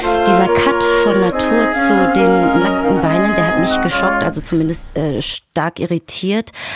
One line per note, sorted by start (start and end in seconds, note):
0.00 0.44 A3
0.00 1.29 F4
0.00 0.45 C5
0.00 0.46 F5
0.46 1.30 A#3
0.46 1.33 A#4
0.46 1.31 C#5
1.30 1.73 C4
1.30 1.73 D#4
1.30 2.17 G#4
1.30 1.73 D#5
1.73 3.46 C#4
1.73 1.95 C#4
1.73 2.60 F5
1.95 2.16 C4
2.17 2.39 A#3
2.17 3.03 A#4
2.40 2.59 G#3
2.59 2.81 F#3
2.59 2.82 D#5
2.81 3.03 D#3
2.81 2.92 F5
2.95 3.01 F#5
3.01 3.47 G#3
3.01 3.87 D#5
3.08 3.70 G#4
3.48 3.89 G#2
3.48 3.91 C4
3.70 3.90 F#4
3.89 4.32 C#3
3.89 4.34 G#3
3.89 4.33 F4
3.89 4.32 C#5